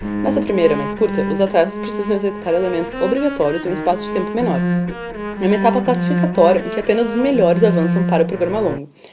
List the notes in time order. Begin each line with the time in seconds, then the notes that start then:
0.01 G#2
0.48 G#3
0.98 G3
1.49 G#3
2.43 A#3
2.92 C4
3.16 C#4
3.43 D#4
3.66 D#3
3.89 G#3
4.39 F3
4.90 A#3
5.14 G#3
5.36 G3
5.85 F3
6.33 G3
6.59 A3
6.84 A#3
7.33 F3
8.31 A#2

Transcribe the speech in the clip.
Nessa primeira, mais curta, os atletas precisam executar elementos obrigatórios em um espaço de tempo menor. É uma etapa classificatória em que apenas os melhores avançam para o programa longo.